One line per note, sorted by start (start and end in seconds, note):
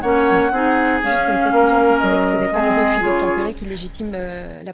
0.00 0.51 A#3
0.00 0.52 C#4
0.00 0.51 C#5
0.00 1.00 F#5
0.51 1.01 C4
0.51 1.02 D#4
0.51 1.53 G#4
1.03 1.51 C#4
1.03 2.55 C#4
1.03 1.98 F5
1.51 2.01 A#3
1.51 2.52 A#4
1.98 2.51 F#3
1.98 2.98 D#5
2.51 3.01 G#3
2.51 2.99 C4
2.51 3.52 G#4
2.99 3.53 C#3
2.99 3.49 F4
2.99 3.54 C#5